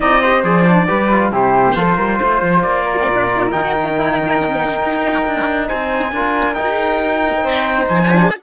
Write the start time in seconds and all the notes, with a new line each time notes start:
0.00 C4 D#4 D5 D#5
0.21 G4 C5
0.43 F3 G#4 D5
0.67 D4
0.87 G3 G4 B4
1.11 F4
1.31 C3 E4 G4 C5
1.74 F3 F4 A4
1.95 G3 A#4
2.18 A3 C5
2.42 F3
2.62 A#3 D5
2.83 A#4
3.09 A#2
3.50 D#3 D#4 G5
4.83 D#4
5.26 D4
5.67 C4 C5 G#5
6.11 D4 F4 A#4
6.54 D#4 G5
7.43 C4 C5
7.88 F3 G#5
8.12 D4